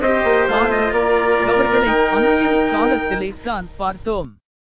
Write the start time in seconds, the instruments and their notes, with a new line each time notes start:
0.00 bassoon C4, cello G4, oboe C5, trumpet D#5
0.23 bassoon A#3
0.48 bassoon A3, cello F4, trumpet F5
0.71 trumpet D#5
0.91 bassoon A#3, oboe A#4, trumpet D5
1.38 bassoon A#2
1.85 bassoon D#3, cello D#4, trumpet G5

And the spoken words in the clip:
கார்டு கவர்களை அந்நியன் காலத்திலே தான் பார்த்தோம்.